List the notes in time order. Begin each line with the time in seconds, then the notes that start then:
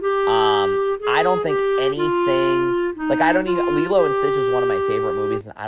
0.00 G4
0.99 G#4
1.46 G4
1.96 F4
2.94 D#4
3.43 F4
3.94 G4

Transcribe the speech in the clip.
Um, I don't think anything like I don't even Lilo and Stitch is one of my favorite movies, and I